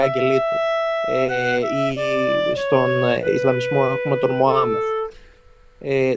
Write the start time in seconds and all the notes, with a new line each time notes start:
0.00 E5
1.28 F#5
1.60 E5
1.96 D5
2.55 C#5
3.20 B4
4.46 A4